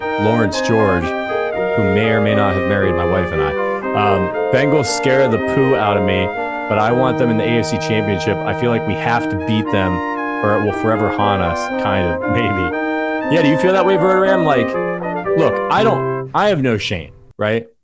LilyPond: <<
  \new Staff \with { instrumentName = "trumpet" } { \time 4/4 \tempo 4 = 118 g''4 gis''4 g''4 f''4~ | f''8 dis''4 d''2 c''8~ | c''8 f''2 dis''4 f''8~ | f''4. g''2~ g''8~ |
g''2~ g''8 gis''8 ais''4 | gis''4 g''8 f''8 g''2 | f''4 g''4 a''4 g''8 f''8 | dis''4 d''8 dis''16 f''16 d''4 c''4 | }
  \new Staff \with { instrumentName = "horn" } { \time 4/4 ais'4 c''8 d''8 dis''2 | d''4 c''4. b'4 g'8~ | g'8 c''4 ais'8 gis'8 g'4 c''8~ | c''8 ais'2.~ ais'8~ |
ais'1~ | ais'4. c''8 d''4 c''4~ | c''8 ais'4. c''4 d''4~ | d''8 c''4 b'16 a'16 b'4 g'4 | }
  \new Staff \with { instrumentName = "trombone" } { \time 4/4 dis'4. f'8 g'8 gis'8 ais'4 | gis'8 g'4 gis'4 g'8 f'8 dis'8~ | dis'4. d'4 dis'4.~ | dis'8 d'4 dis'2~ dis'8~ |
dis'2. f'4~ | f'4 g'8 gis'8 g'8 f'8 dis'4 | f'4 dis'2 d'4 | dis'8 g'8 gis'8 d'8 g'8 f'8 e'4 | }
  \new Staff \with { instrumentName = "tuba" } { \time 4/4 dis'8 d'8 c'4. ais8 fis8 gis8 | ais8 c'4 f4 g4 c'8 | ais8 a4 ais4 c'8 ais8 gis8~ | gis8 ais4 dis2~ dis8~ |
dis2 dis'4 d'4~ | d'4 dis'4 b4 c'4 | d'4 dis'4 c'4 b4 | c'4 f4 g4 c4 | }
>>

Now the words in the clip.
Lawrence George, who may or may not have married my wife and I. Um, Bengals scare the poo out of me, but I want them in the AFC championship. I feel like we have to beat them or it will forever haunt us, kind of, maybe. Yeah, do you feel that way, Verderame? Like, look, I don't, I have no shame right?